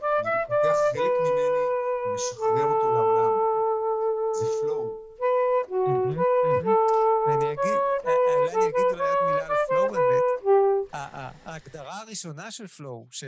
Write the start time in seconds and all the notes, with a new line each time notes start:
0.00 D5
0.23 E5
0.47 D5
0.94 B4
2.36 A4
5.18 B4
5.67 F#4
6.15 B4
6.62 A4
7.54 C#5
8.03 B4
8.51 A4
8.71 B4
8.96 C#5
9.47 D5
9.67 C5
9.93 B4
10.41 G4